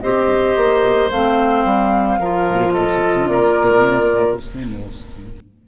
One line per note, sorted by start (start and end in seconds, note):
0.00 0.56 C4
0.00 1.11 G4
0.00 2.19 C5
0.00 1.09 D#5
0.56 1.10 A#3
1.10 1.64 A3
1.10 2.20 C4
1.10 2.73 F5
1.64 2.18 G3
2.18 3.27 F3
2.18 4.40 F4
2.18 2.73 A#4
2.73 3.27 A4
2.73 3.27 D#5
3.27 4.37 A#3
3.27 4.40 A#4
3.27 4.37 D5